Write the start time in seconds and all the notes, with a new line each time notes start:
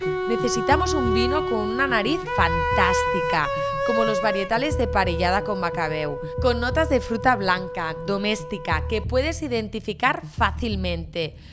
0.00 F#4
2.25 B4
3.43 C#5
4.51 B4